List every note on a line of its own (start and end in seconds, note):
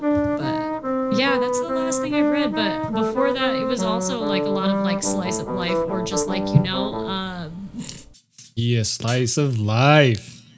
0.00 0.40 D4
0.40 0.82 D#4
0.82 1.23 C4
1.23 1.65 B3
1.67 2.09 C4
2.09 2.51 D4
2.51 2.92 D#4
2.92 3.13 A3
3.14 3.35 B3
3.38 3.77 C4
3.77 4.18 F#3
4.18 4.60 D3
4.61 5.02 G3
5.02 5.23 G2
5.23 5.44 A2
5.45 5.66 B2
5.66 5.87 E3
5.87 6.08 A2
6.10 6.25 D3
6.25 6.67 G2
6.71 6.90 C3
6.90 7.11 A2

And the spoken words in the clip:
But yeah, that's the last thing I've read. But before that, it was also like a lot of like slice of life or just like, you know, uh yeah slice of life